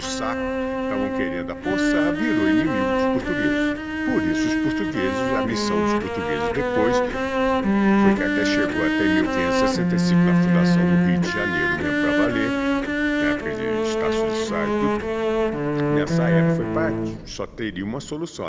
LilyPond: \new Staff \with { instrumentName = "cello" } { \time 4/4 \tempo 4 = 112 c'2. d'4 | dis'4 c'4 d'4 dis'4~ | dis'4~ dis'16 c'4 gis4 ais8.~ | ais16 b4 c'4 g4 d'8.~ |
d'16 dis'4 c'4 f4.~ f16~ | f4 f'4 d'4 cis'4 | d'4 a2 gis4 | a4 d4 e4 a,4 | }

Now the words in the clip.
o saco, estavam querendo apossar, virou inimigo dos portugueses. Por isso, os portugueses, a missão dos portugueses depois foi que até chegou até 1565 na fundação do Rio de Janeiro, mesmo para valer, na época de Estácio de Sá e tudo Nessa época foi só teria uma solução,